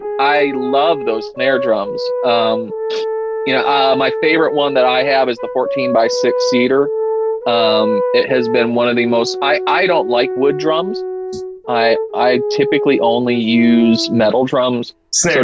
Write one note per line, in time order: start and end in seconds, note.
0.00 1.34 G#4
1.34 1.79 C#5
1.83 2.67 B4
2.67 5.35 A4
5.35 5.58 B4
5.60 6.02 C#5
6.02 6.69 B4
6.74 7.41 A4
7.41 8.27 B4
8.27 8.72 A4
8.72 11.63 F#4
11.64 12.09 A4
12.09 13.21 G#4
13.23 13.42 F#4
13.42 14.32 E4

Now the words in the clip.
I love those snare drums. Um, you know, uh, my favorite one that I have is the 14 by 6 seater. Um, it has been one of the most. I I don't like wood drums. I I typically only use metal drums. Snare so